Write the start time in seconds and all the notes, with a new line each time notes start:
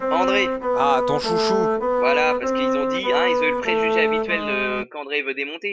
0.00 C4
0.60 B3
1.23 A3
1.79 B3
2.41 C4
3.02 B3
3.64 A3
4.27 G#3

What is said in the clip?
André. Ah, ton chouchou. Voilà, parce qu'ils ont dit, hein, ils ont eu le préjugé habituel qu'André veut démonter.